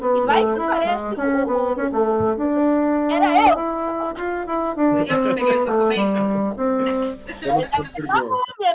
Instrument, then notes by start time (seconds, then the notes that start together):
bassoon
0.00 B3
0.28 A3
0.56 E4
0.84 G#3
1.16 C#4
1.46 B3
1.76 C#4
1.91 A3
2.36 D4
3.55 E4
4.16 F4
4.46 E4
4.75 D4
5.08 C4
5.38 B3
5.67 A3
5.95 G3
6.56 C4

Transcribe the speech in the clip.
E vai que aparece o, o, o, o, o pessoa. Era eu que estava lá, Fui eu que peguei os documentos? Vamos para a pergunta.